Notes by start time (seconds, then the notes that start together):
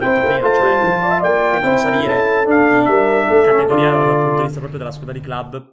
0.00 C4 E4 C5 G5
0.24 A#3
0.41 A3 F4 A5
0.60 G3
0.82 F3
1.02 D5
1.10 E5
1.20 A#3 D5 G5
1.62 C4 E4 C5
1.84 A#4
2.05 C#4 A4 A5
2.44 D4 F5
2.84 G3 A#4 E5
3.27 A3 A4
3.51 C#4
3.69 D3 F4 D5